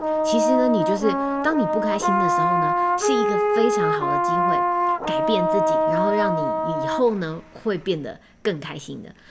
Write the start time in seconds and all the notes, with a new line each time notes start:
0.00 D#4
0.99 C#4
1.50 D#4
2.02 F4
3.00 G#4
4.00 F4
5.04 D#4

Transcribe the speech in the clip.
其实呢，你就是当你不开心的时候呢，是一个非常好的机会改变自己，然后让你以后呢会变得更开心的。